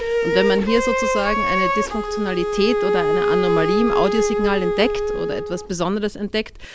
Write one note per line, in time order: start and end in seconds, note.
0.00 0.62 A#4
0.66 1.24 C5
1.24 1.86 C#5
1.89 5.64 G#4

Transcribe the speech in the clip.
Und wenn man hier sozusagen eine Dysfunktionalität oder eine Anomalie im Audiosignal entdeckt oder etwas Besonderes entdeckt,